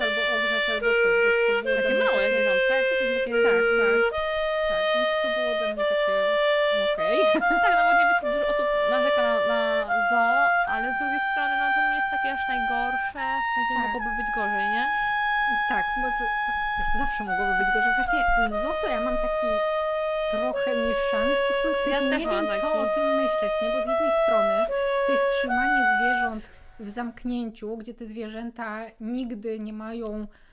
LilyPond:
\new Staff \with { instrumentName = "clarinet" } { \time 4/4 \tempo 4 = 73 d''4 ais'4 c''2 | ais'4 dis''2 d''4~ | d''8 dis''8 f''4 d''2 | f''4 g''2. |
ais''4 gis''2.~ | gis''4 fis''4 f''8 dis''4.~ | dis''4 cis''2 dis''4~ | dis''4 e''4 cis''4 fis''4 | }